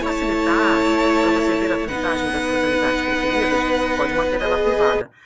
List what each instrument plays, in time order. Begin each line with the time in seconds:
0.00 cello A3, viola E4, violin C#5 A5
1.87 cello B3, viola D#4, violin B4 F#5
4.39 viola G#4, violin D#5